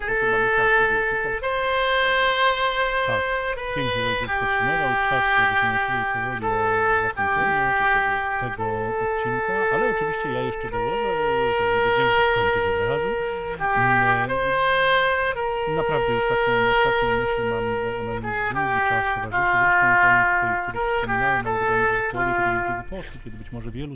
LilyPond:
\new Staff \with { instrumentName = "oboe" } { \time 4/4 \tempo 4 = 84 a'2 c''2~ | c''4 b'4 g'2~ | g'4 a'4 g'2 | a'2. ais'4~ |
ais'2. g'4 | c''4. ais'2~ ais'8~ | ais'4. gis'8 g'4 f'4~ | f'4 ais'8 g'8 a'4 f'4 | }